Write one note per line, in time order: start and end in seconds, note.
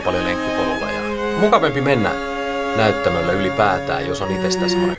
0.00 0.79 C4
0.00 0.77 D#4
0.00 0.79 D#5
0.00 1.14 G#5
0.78 1.54 G#3
0.78 4.20 G#4
0.78 1.53 C5
1.17 1.53 F#5
1.53 3.06 C#4
1.53 4.95 C#5
1.53 4.19 F5
3.06 4.19 C#3
4.19 4.95 F#3
4.19 4.58 F#4
4.19 4.95 A#5
4.58 4.95 F4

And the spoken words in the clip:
paljon lenkkipolulla ja mukavampi mennä näyttämölle ylipäätään, jos on itsestään semmoinen